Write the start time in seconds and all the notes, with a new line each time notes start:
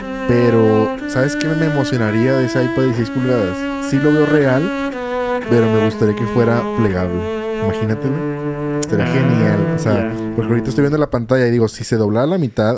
0.00 C4
0.99 D4
1.94 E4
2.99 C#4
3.93 D4
4.44 C#4
4.92 B3
5.44 A3
5.92 G#3
6.90 A3
7.90 D3
8.87 E3
9.89 A2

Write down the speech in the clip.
Pero, ¿sabes qué me emocionaría de ese iPad de 16 pulgadas? Sí lo veo real, pero me gustaría que fuera plegable. Imagínatelo. Estaría Ah, genial. O sea, porque ahorita estoy viendo la pantalla y digo, si se doblara la mitad,